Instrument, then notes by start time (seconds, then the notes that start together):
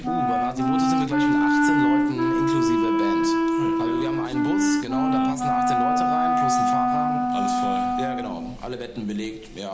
clarinet
0.00 B3
0.54 C4
1.08 D4
2.14 E4
4.29 D4
4.86 C4
5.36 B3